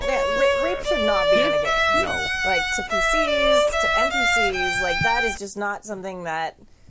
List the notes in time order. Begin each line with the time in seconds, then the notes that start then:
0.01 C#5
0.84 D5
1.64 E5
2.06 F#5
2.90 E5
3.27 D5
3.72 E5
4.10 F5
4.53 G5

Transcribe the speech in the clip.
Yeah do ra- rape should not be Yeah. in a game. No. Like to PCs, to NPCs, like that is just not something that